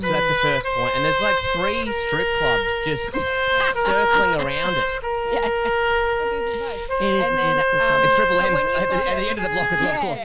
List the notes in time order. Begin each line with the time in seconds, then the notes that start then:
0.02 B4
0.64 C5
1.86 A#4
3.12 C5
3.74 A#4
4.38 C5
5.02 A#4
6.88 C5
9.37 G#4